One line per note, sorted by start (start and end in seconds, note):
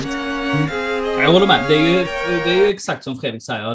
0.00 0.67 A#3
0.00 0.69 C#4
0.00 0.70 C#5
0.00 0.67 F#5
0.67 1.36 C4
0.67 1.37 G#4
0.67 2.01 G#4
0.67 1.01 F5
1.03 1.35 D#5
1.35 2.04 C#4
1.35 2.70 C#5
1.35 2.02 F5
2.01 2.70 A#3
2.01 2.69 A#4
2.01 2.70 G5